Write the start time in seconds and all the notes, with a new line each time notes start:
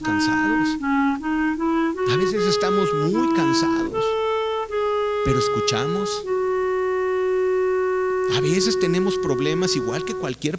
0.00 D#4
0.78 C#4
1.19 D#4
1.56 E4
1.94 F#4
2.33 G#4
3.10 E4
3.90 A4
4.69 G#4
6.23 F#4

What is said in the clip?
cansados. A veces estamos muy cansados. Pero escuchamos. A veces tenemos problemas igual que cualquier